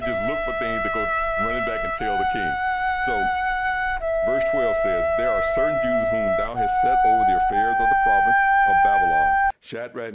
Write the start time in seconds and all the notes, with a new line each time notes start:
0.00 E5
1.99 F#5
4.00 E5
6.52 F#5
7.51 G5